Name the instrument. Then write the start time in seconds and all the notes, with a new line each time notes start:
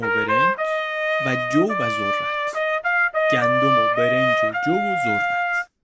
trumpet
0.02 A#4
0.28 C5
0.57 D#5
1.68 D5
2.53 D#5
2.83 F5
3.13 D#5
3.41 D5
3.94 D#5
4.53 F5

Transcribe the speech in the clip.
و برنج. و جو و ذرت. گندم و برنج و جو و ذرت.